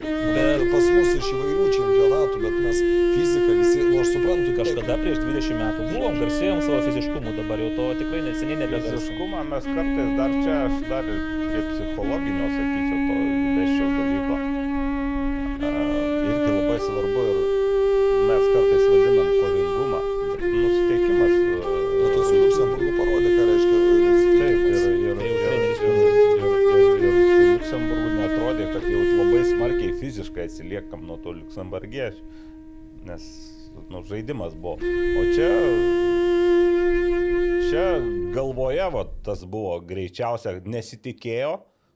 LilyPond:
\new Staff \with { instrumentName = "viola" } { \time 4/4 \tempo 4 = 50 dis'8 f'8 g'4 f'2 | dis'4 d'4 dis'2 | cis'4 dis'4 cis'2~ | cis'4 d'4 g'2~ |
g'4 f'4 g'4 f'4~ | f'4 ais'8 gis'8 g'8 f'8 dis'4 | f'4 dis'2.~ | dis'4 f'2. | }